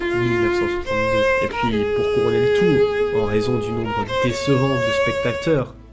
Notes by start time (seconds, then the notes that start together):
0.00 F4
0.85 C5
1.51 A#4
1.71 G#4
3.84 A#4
4.07 C5
4.29 C#5